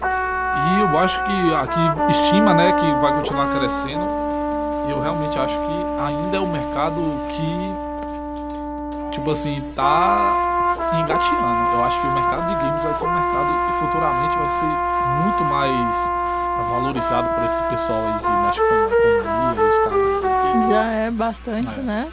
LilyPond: \new Staff \with { instrumentName = "trombone" } { \time 4/4 \tempo 4 = 92 fis'2~ fis'8 e'8 d'4~ | d'4 cis'4 d'2~ | d'1~ | d'2. f'4~ |
f'8 e'8 f'2 e'4 | f'1~ | f'2 e'2 | f'8 a'8 ais'8 e'8 a'8 g'8 fis'4 | }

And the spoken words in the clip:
E eu acho que aqui estima, né, que vai continuar crescendo. E eu realmente acho que ainda é um mercado que tipo assim, tá engateando. Eu acho que o mercado de games vai ser um mercado que futuramente vai ser muito mais valorizado por esse pessoal aí que mexe com economia e os caralho aí. que- Já é bastante, É. né?